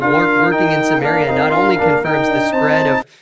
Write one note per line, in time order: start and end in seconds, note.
0.00 0.50 D4
0.00 0.50 F4
0.00 2.52 A#4
0.00 0.51 F5
0.50 1.01 D#4
0.50 0.98 D#4
0.50 1.01 G5
0.98 1.23 A#3
0.98 1.27 D4
0.98 2.04 F5
1.27 1.53 C4
1.27 1.49 D#4
1.49 1.78 D4
1.49 1.74 F4
1.78 2.05 A#3
1.78 2.03 D4
2.04 3.02 D#4
2.04 2.27 D#4
2.04 2.52 G5
2.27 2.51 D4
2.51 3.02 C4
2.51 3.02 C5
2.51 3.02 A5